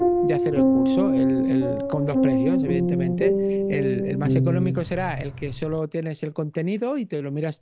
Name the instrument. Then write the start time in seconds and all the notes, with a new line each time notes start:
tuba
0.00 F4
0.55 C4
1.59 C#4
2.13 C4
2.67 F3
3.19 G3
4.24 C3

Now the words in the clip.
de hacer el curso, el, el, con dos precios, evidentemente. El, el, más económico será el que solo tienes el contenido y te lo miras